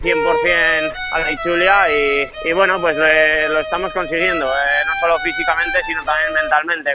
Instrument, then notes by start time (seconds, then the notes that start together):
violin
0.03 A#4
0.45 D#5
0.94 F#5
1.36 E5
2.33 D#5
4.19 E5
4.43 F#5
4.65 G5
5.14 F#5
5.56 G5
5.80 A5
6.06 D#5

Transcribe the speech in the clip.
100% a la Ichulia y, y bueno, pues eh, lo estamos consiguiendo, eh, no solo físicamente, sino también mentalmente